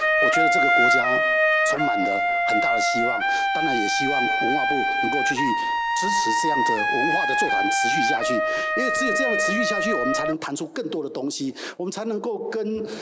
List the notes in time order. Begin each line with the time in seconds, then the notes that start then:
0.00 D#5
0.32 F5
1.03 D#5
1.78 F5
3.19 G5
5.36 A#5
6.77 G#5
7.48 G5
8.20 D#5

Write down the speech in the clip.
我觉得这个国家充满了很大的希望。当然，也希望文化部能够继续支持这样的文化的座谈持续下去。因为只有这样的持续下去，我们才能谈出更多的东西，我们才能够跟